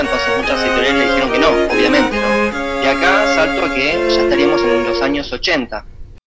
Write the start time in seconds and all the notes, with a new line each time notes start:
0.00 A#3 A#4 C#5 F#5
0.42 C4 G#4 D#5 G#5
0.55 F#5
0.84 C#4 C#5 F5
1.06 C5
1.24 D#4 G4 A#4 D#5
1.49 C#4 F4
1.69 C4 D#4 G#4 G#5
1.90 A#4 F#5
2.10 G#3 G#4 C5 G#5
2.51 C#4 C#5 F5
3.89 A3 F4 C5
4.32 A#3 A#4 C#5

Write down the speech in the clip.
entonces muchas editoriales le dijeron que no, obviamente, ¿no? De acá salto a que ya estaríamos en los años 80.